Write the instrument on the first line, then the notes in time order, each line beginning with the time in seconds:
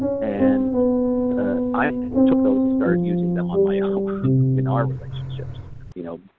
tuba
0.00 C#4
0.38 C4
0.72 B3
2.14 C4
2.84 F3
3.52 G3
4.22 C3